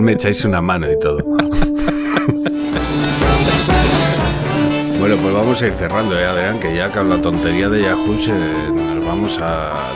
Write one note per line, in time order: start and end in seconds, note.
0.00 0.40 B3
0.40 0.81 C#4
0.83 1.23 A3
1.23 2.86 D4
2.86 4.51 D3
4.52 5.33 D4
5.33 6.97 C#4
6.99 7.80 D4
7.80 8.62 D#4
8.65 9.43 E4